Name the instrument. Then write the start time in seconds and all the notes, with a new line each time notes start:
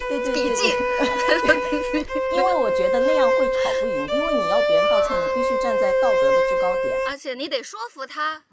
violin
0.00 B4
2.08 C5
4.08 D5
5.08 C5